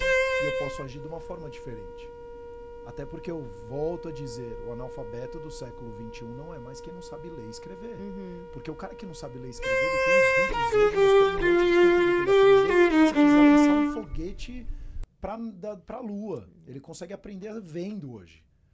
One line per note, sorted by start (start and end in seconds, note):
0.00 0.87 C5
0.87 9.62 A#4
9.62 10.50 C5
10.52 10.71 A#4
10.71 10.93 G#4
10.94 11.38 G4
11.40 12.25 F4
12.25 12.69 G4
12.69 12.90 F4
12.90 13.12 D#4
13.14 14.02 D4